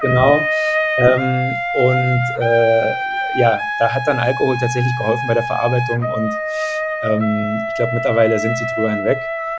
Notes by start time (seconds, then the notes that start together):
0.00 D#5
1.17 F5
2.40 G5
3.58 G#5
6.01 D#5
7.20 E5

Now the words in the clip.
genau. Ähm, und äh, ja, da hat dann Alkohol tatsächlich geholfen bei der Verarbeitung und ähm, ich glaube, mittlerweile sind sie drüber hinweg.